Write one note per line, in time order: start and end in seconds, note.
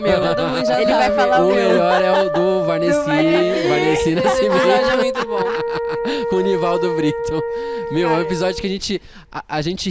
0.00 0.52 D5
0.55 1.06 D#5
1.06 3.13 D5
3.13 3.64 D#5
3.64 4.14 A#4
4.14 5.17 C5
5.17 8.80 A#4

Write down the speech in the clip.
meu. Todo mundo já ele vai sabe. falar o, o meu. melhor é o do Varnesi, Varnesi. Varnesi Esse episódio Nascimento é muito bom. com o Nivaldo Brito. Meu, é um episódio que a gente, a, a gente